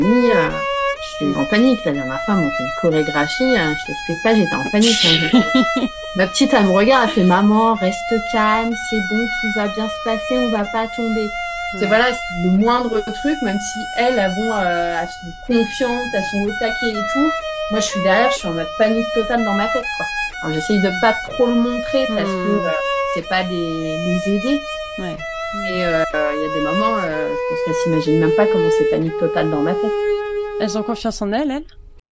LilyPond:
\new Staff \with { instrumentName = "violin" } { \time 4/4 \tempo 4 = 62 b'8 cis''8 dis''4 e''4 fis''4 | gis''4 fis''8 e''8 dis''2 | f''4 fis''4 dis''4 f''4~ | f''4 fis''2. |
gis''4 fis''8 e''8 dis''8 cis''8 dis''4 | e''8 gis''8 fis''4 dis''4 cis''4 | dis''2 e''4 cis''4 | b'4 a'4 gis'2 | }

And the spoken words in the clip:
lit. Euh, je suis mmh. en panique. La dernière fois, on fait une chorégraphie. je t'explique pas, j'étais en panique. Hein. Ma petite, elle me regarde, elle fait maman, reste calme, c'est bon, tout va bien se passer, on va pas tomber. C'est voilà le moindre truc, même si elle, elles, bon, euh, elles sont confiantes, elles sont au taquet et tout. Moi, je suis derrière, je suis en mode panique totale dans ma tête, quoi. Alors j'essaye de pas trop le montrer parce que hmm. euh, c'est pas les, les aider. Ouais. Et euh, il y a des moments, euh, je pense qu'elles s'imaginent même pas comment c'est panique totale dans ma tête. Elles ont confiance en elles, elles?